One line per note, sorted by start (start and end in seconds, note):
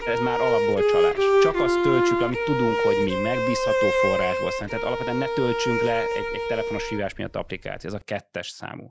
0.00 0.76 A#4
0.76 1.15 G#4
1.15 1.54 G4
1.54 2.32 F4
2.33 3.08 A#4
3.08 4.64 C5
4.68 7.02 A#4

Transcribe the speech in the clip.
Ez már alapból csalás. Csak azt töltsük le, amit tudunk, hogy mi, megbízható forrásból szerint. Tehát alapvetően ne töltsünk le egy, egy telefonos hívás miatt applikáció, ez a kettes számú.